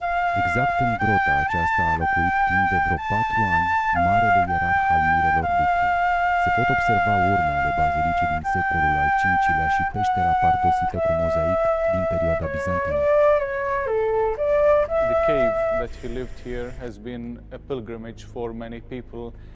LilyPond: \new Staff \with { instrumentName = "flute" } { \time 4/4 \tempo 4 = 121 f''2 g''4 a''4 | g''2 a''2 | f''4 g''2 f''4~ | f''1~ |
f''4 g''2. | fis''2 e''2~ | e''4 cis''4 d''4 cis''4 | a'4 d''4 e''2 | }